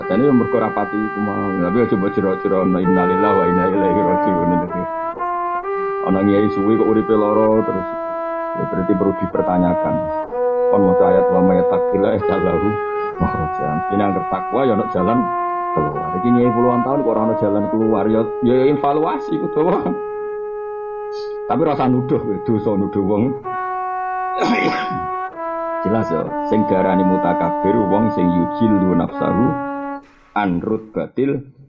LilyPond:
\new Staff \with { instrumentName = "trombone" } { \time 4/4 \tempo 4 = 64 g'2. a'4 | d'4 e'8 f'8 g'2 | e'2 dis'4 b4~ | b4 gis'4 fis'2 |
f'4 fis'8 f'8 dis'4 gis'4~ | gis'1~ | gis'4 fis'2 e'4 | d'2. cis'4 | }